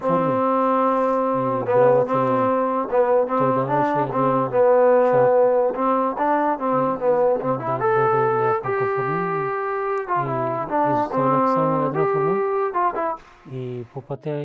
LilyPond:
\new Staff \with { instrumentName = "trombone" } { \time 4/4 \tempo 4 = 146 c'1 | b4 c'2 b4 | c'4 d'4 c'4 b4~ | b2 c'4 d'4 |
c'4 b4 c'8 e'8 a'4~ | a'4 g'2.~ | g'8 f'8 e'4 d'4 c'4~ | c'4 g'2 f'8 e'8 | }